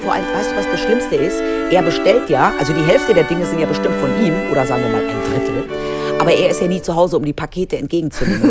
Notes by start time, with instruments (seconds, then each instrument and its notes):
0.00 cello B3, viola D4, violin B4 G5
1.14 cello C#4, viola E4, violin A4 E5
1.74 violin G4
2.27 cello D4, viola D4, violin F#4 F#5
3.40 cello G3, violin B4 E5
4.52 cello A3, viola C#4, violin A4
5.11 violin G4
5.65 cello D3, viola A3, violin F#4 D5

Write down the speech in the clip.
Vor allem, weißt du, was das Schlimmste ist? Er bestellt ja, also die Hälfte der Dinge sind ja bestimmt von ihm oder sagen wir mal ein Drittel. Aber er ist ja nie zu Hause, um die Pakete entgegenzunehmen.